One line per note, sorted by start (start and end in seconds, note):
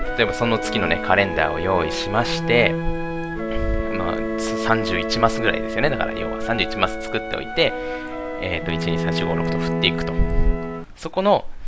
0.00 0.56 B3
0.00 1.13 D#4
0.00 3.35 B4
0.00 1.14 F#5
0.62 1.17 A3
1.14 1.71 G#3
1.14 7.54 E4
1.14 3.37 G#5
1.71 2.26 F#3
2.26 3.35 E3
3.35 7.51 A3
3.35 7.53 C#5
3.35 6.42 E5
6.42 8.09 F#5
7.52 8.61 B3
7.52 8.66 D#4
7.52 8.66 B4
8.10 10.84 E5
8.61 10.83 E3
8.61 10.84 B3
8.68 10.84 G#4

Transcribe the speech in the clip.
例えばその月のねカレンダーを用意しまして まあ、31マスぐらいですよね。だから要は31マス作っておいて、えー、と123456と振っていくと。そこの